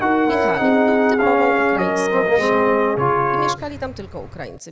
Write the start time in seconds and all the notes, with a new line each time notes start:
0.00 D#4 F#4 A#4 F#5
0.28 C#4 E4
0.57 C4 D#4 G#4
1.18 C#4 F5
1.77 F#3 A#4 D#5
2.10 C4
2.27 A#3
2.37 G#3 C4 G#4
2.96 C#3 F4 C#5